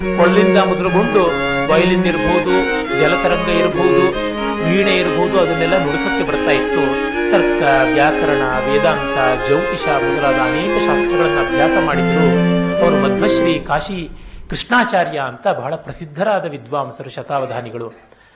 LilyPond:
<<
  \new Staff \with { instrumentName = "violin" } { \time 4/4 \tempo 4 = 141 cis''2 gis''4 f''4 | ais''8. gis''4 fis''4 f''4 dis''16~ | dis''8. cis''4 dis''2~ dis''16~ | dis''8. f''4 fis''4 gis''4~ gis''16~ |
gis''2 g''4 gis''4~ | gis''2. g''4~ | g''4 gis''4 g''2 | f''4 d''2 c''4 | }
  \new Staff \with { instrumentName = "violin" } { \time 4/4 ais'2 cis''2~ | cis''4 c''8. ais'4 gis'8 cis''8.~ | cis''16 c''8 gis'4 c''8 ais'8 gis'4~ gis'16~ | gis'4.~ gis'16 ais'4 gis'4~ gis'16~ |
gis'8. ais'2~ ais'16 gis'4 | c''4 cis''4 c''4 ais'4 | c''2 cis''4 c''8 ais'8 | a'2 g'2 | }
  \new Staff \with { instrumentName = "viola" } { \time 4/4 fis'2 gis'2 | fis'8 f'16 dis'4 cis'8 dis'8 f'16 fis'16 gis'8.~ | gis'16 fis'8 f'4 dis'8 cis'8 c'8 cis'8 dis'16~ | dis'16 c'8 cis'2 dis'4 cis'16~ |
cis'16 dis'8 f'4~ f'16 dis'2 | gis'2. g'8 f'8 | dis'4 f'2 e'4 | c'2 b4 e'4 | }
  \new Staff \with { instrumentName = "cello" } { \time 4/4 fis2 f8 dis8 cis4 | fis4 gis8. ais8 c'8 cis'4 gis16~ | gis8. cis4 gis4. ais8 c'16~ | c'16 gis8 cis'8 c'8 ais4 c'4 cis'16~ |
cis'8. d'4~ d'16 dis'4 c'4 | gis4 cis'8 dis'8 f'4 dis'8 cis'8 | c'8 ais8 gis4 ais4 c'4 | f2 g4 c4 | }
>>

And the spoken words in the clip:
ಕೊಳ್ಳಿಂದ ಮೊದಲುಗೊಂಡು ವಯಲಿನ್ ಇರಬಹುದು ಜಲತರಂಗ ಇರಬಹುದು ವೀಣೆ ಇರಬಹುದು ಅದನ್ನೆಲ್ಲ ನುಡಿಸೋಕ್ಕೆ ಬರ್ತಾ ಇತ್ತು. ತರ್ಕ, ವ್ಯಾಕರಣ, ವೇದಾಂತ, ಜ್ಯೋತಿಷ ಮೊದಲಾದ ಅನೇಕ ಶಾಸ್ತ್ರಗಳನ್ನು ಅಭ್ಯಾಸ ಮಾಡಿದ್ರು. ಅವರು ಮಧ್ವಶ್ರೀ, ಕಾಶಿ ಕೃಷ್ಣಾಚಾರ್ಯ ಅಂತ ಬಹಳ ಪ್ರಸಿದ್ಧರಾದ ವಿದ್ವಾಂಸರು, ಶತಾವಧಾನಿಗಳು.